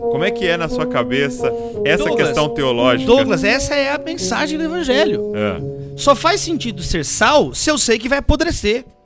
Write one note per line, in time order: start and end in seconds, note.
0.00 0.68 A#3
0.68 1.38 B3
1.39 1.73 A#3
1.74 2.07 G#3
2.07 2.77 A#3
2.78 3.48 C4
3.48 4.18 C#4
4.19 4.88 F#3
4.89 5.57 G#3
5.57 6.96 C#3